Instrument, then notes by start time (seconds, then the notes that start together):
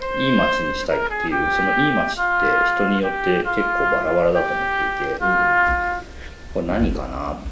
oboe
0.00 C5
0.89 A#4
1.09 G#4
1.30 G4
2.16 F4
3.02 G4
3.44 F4
4.33 G4
5.19 F4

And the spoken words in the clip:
いい街にしたいっていうそのいい街って人によって結構バラバラだと思っていて。これ何かなっ